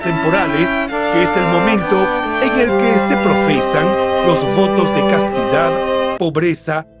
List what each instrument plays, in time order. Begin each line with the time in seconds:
0.00 cello C#4, saxophone E4 E5, violin A5
0.47 violin G5
0.87 cello D4, saxophone A4 D5, violin F5
1.33 cello C4
1.79 cello B3, saxophone D4, violin G5
2.23 cello A3
2.64 cello G3, saxophone G4 C5, violin F5
3.11 saxophone B4
3.54 cello C4, saxophone C5, violin D#5
4.40 cello G3, saxophone B4, violin D5
5.31 cello C4, saxophone C5, violin D#5